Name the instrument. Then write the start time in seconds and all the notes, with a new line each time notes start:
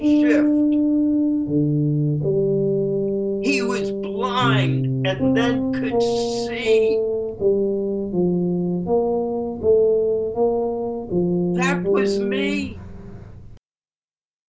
tuba
0.00 D4
1.46 D3
2.23 G3
4.40 C3
5.19 C4
5.90 A#3
6.63 A3
7.39 G3
8.12 F3
8.86 A#3
9.61 A3
10.34 A#3
11.10 F3
11.83 G3